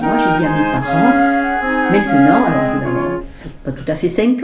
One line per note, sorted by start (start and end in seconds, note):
0.00 0.39 D#4
0.00 0.80 D#4
0.00 0.42 A#4
0.00 0.40 G5
0.39 0.79 G#3
0.39 0.80 C5
0.39 0.83 G#5
0.80 1.61 C#4
0.80 1.60 C#4
0.80 3.22 G#4
0.80 1.42 F5
1.42 1.62 F#5
1.60 2.00 C4
1.60 2.03 D#4
1.60 1.83 G#5
1.83 1.92 F#5
1.92 2.02 G#5
2.03 2.42 C#4
2.03 2.43 C#4
2.03 2.41 F5
2.41 2.83 G#3
2.41 2.82 C4
2.41 2.81 D#5
2.82 3.23 C#3
2.82 3.22 F4
2.82 3.22 C#5